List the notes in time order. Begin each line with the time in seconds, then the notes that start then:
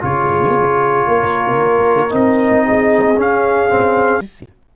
0.00 C#3 F4 G#4 C#5
1.06 A#3 A#4
2.09 C4 D#4 D#5
2.65 G#4
3.17 C#4 F5
3.69 C4